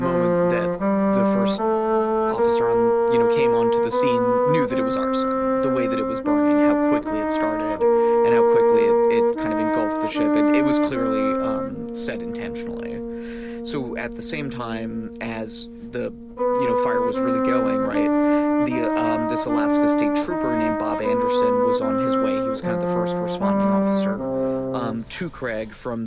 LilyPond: \new Staff \with { instrumentName = "bassoon" } { \time 4/4 \tempo 4 = 77 f4 g4 a4 ais4~ | ais4 b4 c'2 | d'4 dis'4 ais2 | dis'4 d'4 c'4 ais4~ |
ais1~ | ais4 b4 c'4 d'4 | dis'4 d'4 dis'4 b4 | c'4 f4 g4 c4 | }